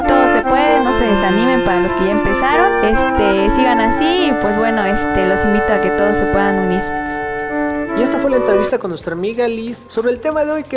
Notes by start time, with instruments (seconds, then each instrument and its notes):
0.00 bassoon D4, clarinet F4, oboe A4, flute F5
0.42 bassoon C4, clarinet E4, oboe C5, flute G5
0.65 bassoon A#3
0.83 bassoon A3, clarinet F4, flute A5
1.05 bassoon G3
1.27 bassoon F3
1.66 bassoon F4
1.86 bassoon E4
2.10 bassoon D4, oboe D5
2.26 bassoon C4
2.50 bassoon A#3, flute G5
2.91 bassoon C4, clarinet E4, oboe C5
3.14 oboe A#4
3.33 bassoon C#4, oboe A4, flute A5
3.96 flute G5
4.14 clarinet D4, bassoon D4, flute F#5
4.99 bassoon D3
7.47 bassoon D4
7.85 bassoon C#4, clarinet E4, flute E5
8.26 bassoon B3, clarinet F#4, flute D5
8.51 oboe B4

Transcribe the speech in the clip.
todo se puede, no se desanimen para los que ya empezaron. Este sigan así y pues bueno, este, los invito a que todos se puedan unir. Y esta fue la entrevista con nuestra amiga Liz sobre el tema de hoy que